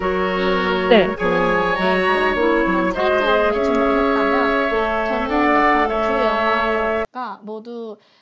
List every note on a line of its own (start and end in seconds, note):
0.00 1.18 F#3
0.00 1.16 F#4
0.00 1.17 A#4
0.00 1.17 C#5
1.16 1.78 F3
1.16 1.75 G#4
1.16 2.94 C#5
1.16 1.75 G#5
1.75 2.07 F#3
1.75 2.36 F#4
1.75 2.33 A#5
2.07 2.34 G#3
2.34 2.64 A#3
2.34 2.94 E4
2.34 2.93 C#5
2.66 2.95 F#3
2.94 3.53 G#3
2.94 3.22 F#4
2.94 3.52 C5
2.94 3.53 D#5
3.22 4.69 G#4
3.53 4.70 C#4
3.53 5.29 C#5
3.53 5.29 E5
4.69 5.28 A3
4.69 7.04 A4
5.28 5.87 D4
5.28 5.88 D5
5.28 5.88 F#5
5.88 7.05 A3
5.88 7.05 C#5
5.88 7.05 E5